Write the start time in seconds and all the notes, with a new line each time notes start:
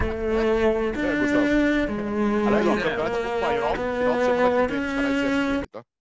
0.00 A3
0.95 D4
1.87 G#3
2.80 A#3
3.76 B3
4.69 C#4